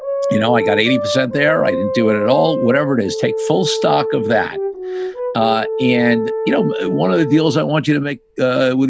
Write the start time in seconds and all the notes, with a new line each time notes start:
0.00 C#5
0.43 A4
0.85 D5
1.30 C5
3.01 A4
4.51 G4
4.73 F#4
5.14 B4
5.37 G#4
5.58 A4